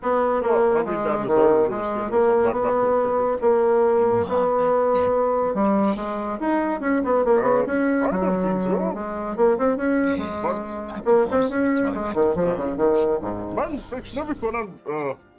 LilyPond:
\new Staff \with { instrumentName = "bassoon" } { \time 4/4 \tempo 4 = 141 b4 ais4 gis4 dis4 | gis4 ais4 b2 | ais2 b2~ | b4 g4 gis4 dis'4 |
cis'8 b8 ais8 b8 cis'4 fis4~ | fis4 gis4 ais8 c'8 cis'4 | gis2 ais8 c'8 cis'4 | gis8 dis8 f8 cis8 dis4 gis,4 | }